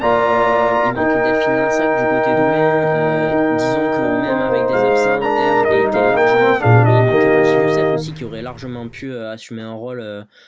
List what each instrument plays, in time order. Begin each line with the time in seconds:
0.00 tuba A#3, trombone F4, horn D5, trumpet A#5
0.95 trombone D#4, tuba D#4, horn A#4, trumpet G5
2.33 tuba D#3
3.30 tuba D#4
4.02 tuba D4
4.26 tuba C4, horn C5
4.48 tuba A#3
4.71 tuba G#3, trumpet F5
5.20 trombone D4, horn A#4, trumpet A#5
5.64 tuba G3, trombone D#4, trumpet D#5
5.93 tuba G#3, horn C5, trumpet F5
6.13 tuba A#3, horn A#4, trumpet G5
6.39 trombone C4
6.59 tuba A#2, trombone D4, horn G#4, trumpet F5
6.83 horn G4, trumpet D#5
7.09 tuba D#3, trombone A#3